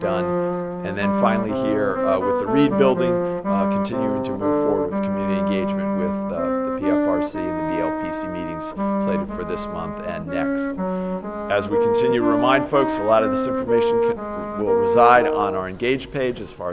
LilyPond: \new Staff \with { instrumentName = "bassoon" } { \time 4/4 \tempo 4 = 123 f2 g4 c4 | c'8 b8 a8 g8 f4 g4 | c4 d4 g2~ | g4 c'4 d'4 dis'4~ |
dis'2 g4 gis4~ | gis4 cis'4 fis4 gis4 | ais4 d'4 dis'4 c'4 | ais4 gis4 ais4 dis4 | }